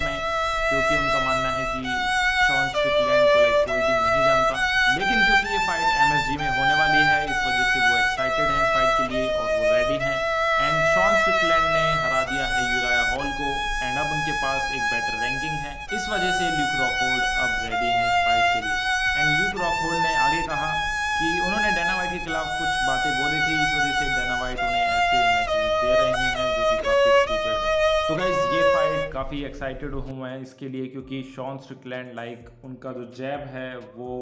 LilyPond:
\new Staff \with { instrumentName = "violin" } { \time 4/4 \tempo 4 = 66 e''2 fis''4 d''4 | e''4 fis''8 g''8 a''4 g''4 | fis''4 e''4 dis''4 e''4~ | e''4. fis''4 gis''4.~ |
gis''4. fis''2 f''8~ | f''8 fis''4 a''4 gis''4.~ | gis''8 fis''2~ fis''8 f''4 | dis''8. fis''16 dis''8 cis''8 dis''4 cis''4 | }